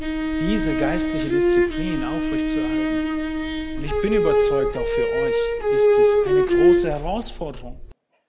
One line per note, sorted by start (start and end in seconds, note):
0.00 1.29 D#4
1.29 1.70 F4
1.70 3.86 D#4
3.87 4.73 G#4
4.74 5.60 A#4
5.60 6.25 G#4
6.25 6.47 F#4
6.47 6.91 F4